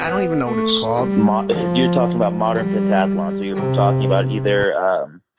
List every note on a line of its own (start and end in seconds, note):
0.00 0.46 B3
0.46 0.97 A3
1.00 1.52 G3
1.53 2.57 F3
2.58 3.58 G3
3.58 4.62 C3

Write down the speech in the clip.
I don't even know what it's called. Mo- you're talking about modern pentathlon, so you're talking about either um,